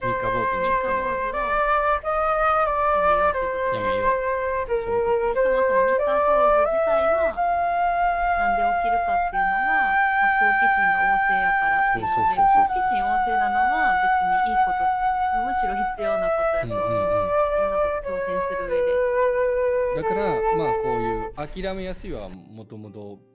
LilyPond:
\new Staff \with { instrumentName = "flute" } { \time 4/4 \tempo 4 = 90 c''2 d''4 dis''4 | d''4 c''2 ais'4 | c''4 d''4 e''4 f''4~ | f''2 g''2~ |
g''2 a''8 g''8 fis''4~ | fis''1 | e''4 d''2 cis''4 | b'2 a'2 | }